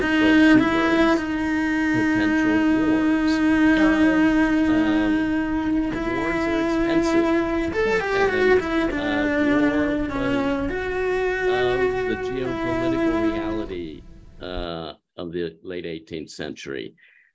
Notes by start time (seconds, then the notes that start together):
0.00 D#4
0.59 E4
1.16 D#4
5.94 E4
7.73 A4
8.00 G4
8.28 F#4
8.59 E4
8.90 D4
10.09 C#4
10.69 F#4
12.45 E4